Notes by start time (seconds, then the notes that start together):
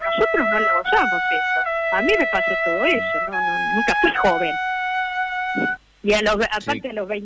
0.00 E5
0.84 F#5
1.65 E5
3.31 G#5
4.14 F#5